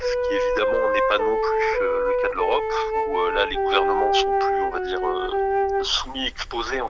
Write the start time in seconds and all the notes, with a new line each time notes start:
0.00 B4
0.60 C5
1.18 A4
1.74 B4
2.37 A4
3.53 G4
4.70 F#4
5.29 G4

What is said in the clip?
ce qui évidemment n'est pas non plus euh, le cas de l'Europe, où euh, là les gouvernements sont plus, on va dire, euh, soumis, exposés en